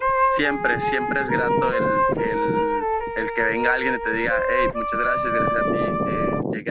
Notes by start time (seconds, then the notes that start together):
0.00 C5
0.42 G#4
1.28 A#4
1.71 C5
2.16 A#4
2.81 A4
3.00 A#4
4.29 C5
4.73 D5